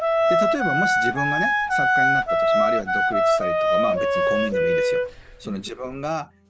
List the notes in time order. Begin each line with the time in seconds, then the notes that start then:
0.00 E5
0.58 F#5
1.14 G#5
1.68 F#5
2.25 E5
2.86 F#5
3.12 E5
3.39 D#5
3.95 C#5
4.51 B4